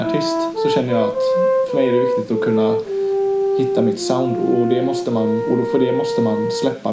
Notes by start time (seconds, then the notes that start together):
0.01 E4
0.54 A4
0.86 B4
1.13 C5
1.67 B4
2.29 A4
2.84 G4
3.96 F4
5.07 A#4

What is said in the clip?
artist så känner jag att för mig är det viktigt att kunna hitta mitt sound och, det måste man, och då för det måste man släppa